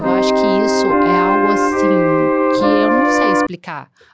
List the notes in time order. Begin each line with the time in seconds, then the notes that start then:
0.00 C4 D#4 G4 C5
0.89 D4 F4
1.71 D#4 G4 C5
2.60 D4 F4 D5
3.05 B4